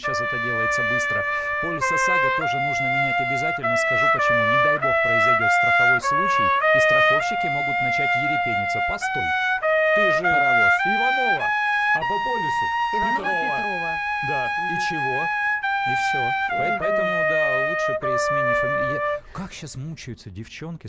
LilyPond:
\new Staff \with { instrumentName = "trumpet" } { \time 4/4 \tempo 4 = 100 d''2. c''4 | f''2 e''4 d''4 | e''4 f''4 cis''4 dis''4 | f''2. fis''4 |
dis''4 f''4 g''4 gis''4 | ais''2 gis''2~ | gis''2 g''4. f''8 | dis''2 d''2 | }